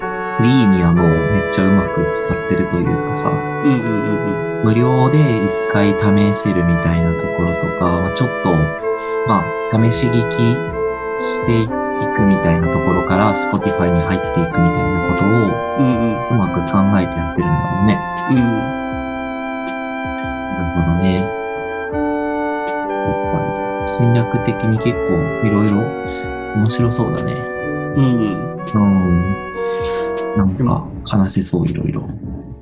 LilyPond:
<<
  \new Staff \with { instrumentName = "trumpet" } { \time 4/4 \tempo 4 = 63 cis''4 d''4 cis''4 b'4~ | b'4 cis''4.~ cis''16 d''8 e''8.~ | e''16 d''4 c''4 b'4 c''8.~ | c''16 d''4 e''8 f''8 g''4 f''8.~ |
f''16 g''2 a''4 g''8.~ | g''2. fis''4 | g''2 e''4 fis''4 | d''2 cis''2 | }
  \new Staff \with { instrumentName = "horn" } { \time 4/4 a'4 b'4. a'4. | gis'4 a'2~ a'16 b'8.~ | b'4~ b'16 a'4 gis'4 a'8.~ | a'16 g'2 c''8 b'8 a'8.~ |
a'16 d''4 c''2~ c''8.~ | c''2 a'2 | b'2 a'8 g'8 fis'4~ | fis'2.~ fis'8 e'8 | }
  \new Staff \with { instrumentName = "trombone" } { \time 4/4 fis'4 e'2 fis'4 | e'1~ | e'1~ | e'16 d'4 c'8 d'8 e'4 f'8.~ |
f'4~ f'16 e'4 f'4 e'8.~ | e'2. d'4~ | d'2 cis'2 | b2. ais4 | }
  \new Staff \with { instrumentName = "tuba" } { \time 4/4 fis4 gis4 a4 d4 | e4 a2~ a16 gis8.~ | gis4~ gis16 a4 e4 a8 b16~ | b16 c'8 b8 c'4 a4 d'8 c'16~ |
c'16 ais4 c'4 f4 c'8.~ | c'2 cis'4 d'4 | g2 a4 ais4 | b4 d8 e8 fis2 | }
>>